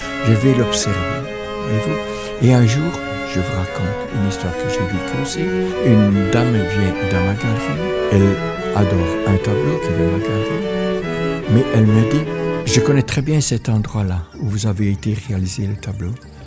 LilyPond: <<
  \new Staff \with { instrumentName = "violin" } { \time 4/4 \tempo 4 = 147 e''4 dis''4 e''4 dis''4~ | dis''2 f''2~ | f''2 fis''2~ | fis''2 d''4 e''4 |
fis''4 g''4 fis''8 e''8 d''4 | e''4. d''8 cis''4 b'4~ | b'4 cis''4 d''4 e''4 | d''4 cis''4 b'4 a'4 | }
  \new Staff \with { instrumentName = "violin" } { \time 4/4 cis''4. c''8 cis''4 c''4~ | c''2 cis''2~ | cis''2. b'4 | cis''8 b'8 ais'4 b'4 a'4~ |
a'4 b'4 cis''4 b'4~ | b'4 a'8 b'4 a'4. | gis'4 a'2 gis'4 | fis'8 gis'8 a'4 gis'4 e'4 | }
  \new Staff \with { instrumentName = "viola" } { \time 4/4 gis'1~ | gis'1~ | gis'2 cis'4 dis'4 | cis'4 fis'2 e'4 |
d'2 cis'4 fis'4 | e'8 gis'8 fis'8 e'4. fis'4 | e'2 fis'4 b8 cis'8 | d'4 e'4 d'16 cis'16 d'8 cis'4 | }
  \new Staff \with { instrumentName = "cello" } { \time 4/4 cis'4 gis4 cis'4 gis4~ | gis2 cis'2~ | cis'4 b4 ais4 b4 | ais4 fis4 b4 cis'4 |
d'4 b4 ais4 b8 a8 | gis8 e8 fis8 gis8 a4 d4 | e4 a8 gis8 fis4 e4 | b,4 cis8 d8 e4 a,4 | }
>>